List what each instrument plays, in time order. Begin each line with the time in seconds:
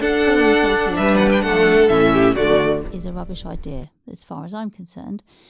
0.00 viola D4, cello D4, violin A4 F#5
0.96 cello G3, violin B4 E5
1.17 violin F#5
1.31 violin G5
1.41 cello A3, violin A4 F#5
1.88 cello A2, viola C#4, violin E5
2.13 violin G4
2.34 cello D3, viola A3, violin F#4 D5